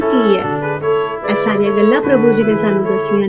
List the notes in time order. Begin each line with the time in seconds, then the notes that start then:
0.00 A3 C#4 E4 A4
0.39 D3 D4 F#4
0.60 G#4 B4
0.79 A3 E4 A4 C#5
1.21 G#3 B4 D5
1.62 A3 A4 C#5
2.02 D3 F#4 B4
2.41 E3 E4 G#4
2.83 A3 A4 C#5
3.03 G#4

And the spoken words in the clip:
ਕੀ ਹੈ ਇਹ ਸਾਰੀਆਂ ਗੱਲਾਂ ਪ੍ਰਭੂ ਜੀ ਨੇ ਸਾਨੂੰ ਦਸੀਆਂ